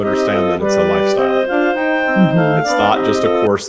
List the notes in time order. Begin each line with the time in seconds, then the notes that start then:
0.00 C4 D#4 G4 D#5
0.29 F4 A4
0.58 G3 G4 B4 D5
1.15 C4 C5 D#5
1.46 D4 F4 F5
1.74 D#4 G5
2.06 C4
2.34 A3 F5
2.62 B3 D4 D5
2.90 C4 D#4 G4 D#5
3.20 F4 A4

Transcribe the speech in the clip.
understand that it's a lifestyle. Mm-hmm. It's not just a course